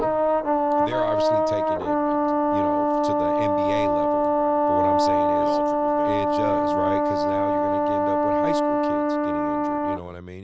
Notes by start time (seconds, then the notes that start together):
0.00 D#4
0.44 D4
0.89 D#4
1.83 D4